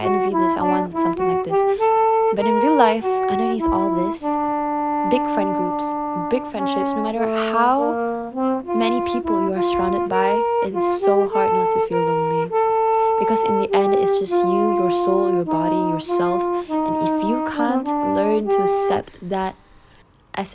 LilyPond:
\new Staff \with { instrumentName = "saxophone" } { \time 4/4 \tempo 4 = 101 fis'8 e'8 d'8 e'8 fis'8 g'8 a'4 | ais'4 fis'4 e'4 d'4~ | d'2. cis'4 | a4 ais4 c'8 f'4 e'8 |
f'4 ais'4 f'8 g'8 a'4 | ais'4 a'2 g'4 | f'2 dis'4 f'4 | dis'4. d'16 c'16 d'4 g'4 | }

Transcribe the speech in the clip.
envy this. I want something like this. But in real life underneath all this big friend groups big friendships no matter how many people you are surrounded by, it is so hard not to feel lonely. Because in the end, it's just you, your soul, your body, yourself. And if you can't learn to accept that as